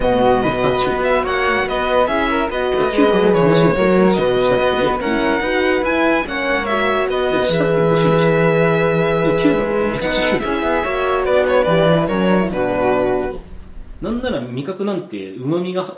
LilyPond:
<<
  \new Staff \with { instrumentName = "violin" } { \time 4/4 \tempo 4 = 144 dis''2~ dis''8 e''8 fis''4 | dis''4 e''4 dis''2 | cis''2 dis''2 | fis''2 gis''4 fis''4 |
e''4 dis''4 e''2~ | e''1 | fis''4 e''2 d''8 cis''8 | d''4 cis''4 b'2 | }
  \new Staff \with { instrumentName = "flute" } { \time 4/4 fis'4 b'2 cis''4 | b'4 gis'8 ais'8 b'2~ | b'4 ais'4 b'2 | ais'4 b'2 cis''4~ |
cis''4 b'2.~ | b'1~ | b'8 a'8 gis'4 cis''4 b'4~ | b'4 ais'4 fis'2 | }
  \new Staff \with { instrumentName = "horn" } { \time 4/4 b4 fis'2.~ | fis'4 e'4 fis'4 gis'4~ | gis'4 fis'2. | e'4 fis'4 e'4 cis'4 |
fis'2 gis'2~ | gis'1 | dis'4 e'4 fis'2 | g'8 e'8 cis'8 d'16 e'16 d'2 | }
  \new Staff \with { instrumentName = "cello" } { \time 4/4 b,2 b4 ais4 | b4 cis'4 b8 a8 gis8 fis8 | e4 fis4 b,4 b4 | cis'4 dis'4 e'4 ais4~ |
ais4 b4 e2~ | e2. gis4 | b4 cis'8 b8 ais4 b4 | e4 fis4 b,2 | }
>>